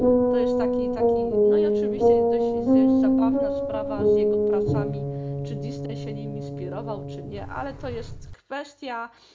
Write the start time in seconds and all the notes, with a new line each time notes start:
0.00 B3
0.98 A#3
1.30 G#3
1.99 A#3
2.65 C4
3.32 C#4
3.98 G#3
4.67 C#3